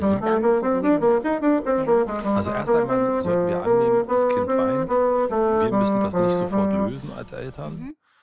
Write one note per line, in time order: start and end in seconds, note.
0.00 0.20 G3
0.20 0.40 A3
0.41 0.61 A#3
0.61 0.82 C4
0.82 1.00 D4
1.00 1.20 A#3
1.23 1.41 D#4
1.41 1.61 D4
1.65 1.85 C4
1.86 2.06 A#3
2.06 2.23 G#3
2.23 2.43 G3
2.43 2.64 G#3
2.66 2.86 A#3
2.86 3.23 C4
3.23 3.63 F3
3.63 4.04 A#3
4.07 4.46 B3
4.46 4.86 C4
4.88 5.28 B3
5.30 5.70 A3
5.70 6.10 G3
6.12 6.50 F3
6.50 6.90 G3